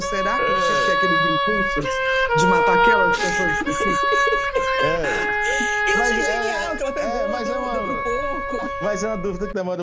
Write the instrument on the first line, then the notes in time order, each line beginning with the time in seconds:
oboe
0.00 C#5
1.83 C5
2.29 A#4
3.18 G#4
3.64 C#5
4.52 C5
5.02 G#4
6.82 C#5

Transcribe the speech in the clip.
será que é. ter aqueles impulsos de matar aquelas pessoas específicas. É. Eu mas achei é, genial que ela pegou, é, mas deu, é uma, deu pro porco. Mas é uma dúvida que demora